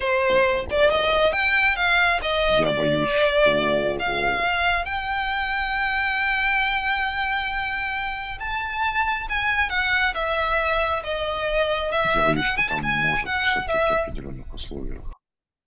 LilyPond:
\new Staff \with { instrumentName = "violin" } { \time 4/4 \tempo 4 = 136 c''4. d''8 dis''4 g''4 | f''4 dis''4 d''2~ | d''4 f''2 g''4~ | g''1~ |
g''2. a''4~ | a''4 gis''4 fis''4 e''4~ | e''4 dis''2 e''4 | fis''8 gis''16 a''16 gis''4 fis''4 e''4 | }